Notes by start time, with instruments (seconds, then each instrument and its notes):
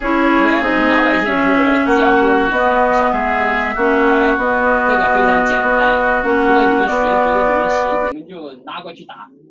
0.00 bassoon C#4, clarinet E4, oboe G#4, flute C#5
0.60 bassoon C4, clarinet D#4, flute D#5
1.24 clarinet C#4, bassoon C#4, flute E5
1.85 bassoon A#3, oboe F#4, flute F#5
2.51 bassoon B3, clarinet B3, flute D#5
3.12 bassoon G#3, oboe G#4, flute E5
3.74 bassoon A#3, clarinet C#4, oboe F#4
4.37 bassoon B3, clarinet B3, flute D#5
4.99 bassoon B2
5.62 bassoon B3
6.23 bassoon A#3, clarinet C#4, flute F#5
6.86 clarinet B3, bassoon B3, flute D5